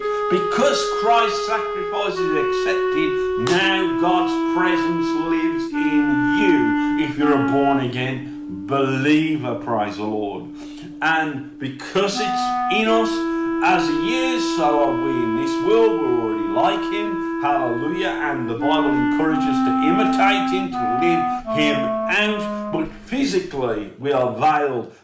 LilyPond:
\new Staff \with { instrumentName = "clarinet" } { \time 4/4 \tempo 4 = 84 gis'2. fis'4~ | fis'4 e'2. | d'2 cis'4 d'4~ | d'1~ |
d'4 b4 e'2~ | e'1~ | e'2 d'4 c'4~ | c'4 b4 a4 gis4 | }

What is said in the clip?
Because Christ's sacrifice is accepted, now God's presence lives in you if you're a born again believer, praise the Lord. And because it's in us, as he is, so are we in this world. We're already like him. Hallelujah. And the Bible encourages us to imitate him, to live him out. But physically, we are veiled.